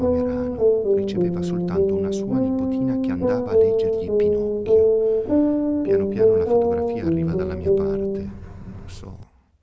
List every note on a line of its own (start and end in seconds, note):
0.00 0.58 B3
0.58 0.84 A3
0.84 1.13 G3
1.15 1.73 F3
1.73 2.30 G3
2.30 3.18 C4
3.21 3.49 B3
3.49 4.06 A3
4.06 4.65 G#3
4.66 5.25 A3
5.28 5.86 D4
5.86 6.15 G3
6.17 6.45 A3
6.45 7.02 A#3
7.02 7.31 E3
7.31 7.61 F#3
7.64 8.23 G3